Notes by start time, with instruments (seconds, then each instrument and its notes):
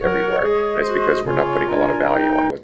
0.00 tuba F#3, clarinet A#4, flute C#5 F#5
0.41 tuba G#3, clarinet G#4, flute D#5
0.81 clarinet F#4, flute C5
1.24 tuba C#3, clarinet F4, flute G#4 C#5
1.67 tuba D4, flute A#4 G#5
2.09 clarinet D#4, tuba D#4, flute G5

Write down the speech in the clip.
everywhere. And it's because we're not putting a lot of value on what